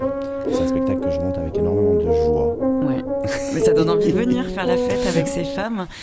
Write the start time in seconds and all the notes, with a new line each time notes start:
0.00 C#4
0.51 C4
1.00 C#4
1.53 G#3
2.05 A#3
2.59 C4
3.06 C#4
3.59 A3
3.83 G#3
4.11 F#3
4.63 B3
5.13 C#4